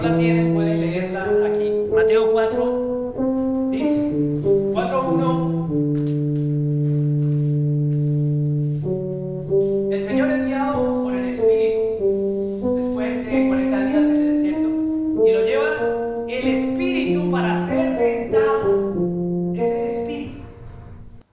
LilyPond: \new Staff \with { instrumentName = "tuba" } { \time 4/4 \tempo 4 = 95 e4. fis8 gis4 a4 | b4 c'4 d'8 d8 g8 fis8 | e4 d2.~ | d2 fis4 g4 |
c'4 b4 a4 g4 | b4 c'4 d'4 dis'4 | a4 ais4 c'4 f4 | c'8 ais8 a8 g8 f4 ais4 | }